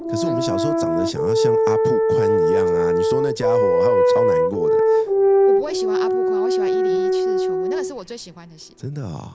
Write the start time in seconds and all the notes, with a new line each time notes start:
0.00 E4
1.15 A4
3.39 B4
4.53 A4
5.06 G4
5.67 F#4